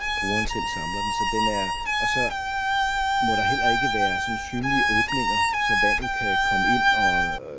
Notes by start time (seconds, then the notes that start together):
0.00 G#5
0.48 A#5
1.85 G#5
2.30 G5
4.62 G#5
5.08 A#5
5.53 G#5
6.02 G5